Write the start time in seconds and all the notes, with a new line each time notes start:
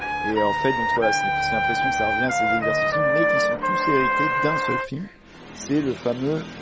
0.00 G#5
0.35 A#5
1.01 G5
2.28 F5
2.61 D#5
2.91 D5
3.62 C5